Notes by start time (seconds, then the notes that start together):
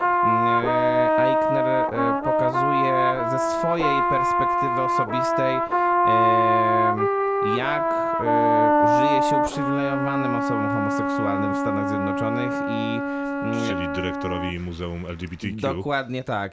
0.00 F4
0.65 D#4
1.94 C#4
2.22 D#4
2.53 F4
3.16 E4
3.81 F4
5.09 E4
5.70 F4
6.97 G4
7.61 E4
8.23 D4
9.50 C#4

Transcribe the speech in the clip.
E, Eichner e, pokazuje ze swojej perspektywy osobistej jak y, żyje się uprzywilejowanym osobom homoseksualnym w Stanach Zjednoczonych i mm, Czyli dyrektorowi Muzeum LGBTQ. Dokładnie tak.